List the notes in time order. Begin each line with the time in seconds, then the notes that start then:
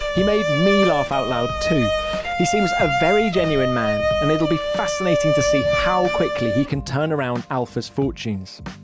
0.00 D5
1.11 D#5
2.24 F5
3.33 D#5
4.43 D5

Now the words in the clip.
He made me laugh out loud too. He seems a very genuine man, and it'll be fascinating to see how quickly he can turn around Alfa's fortunes.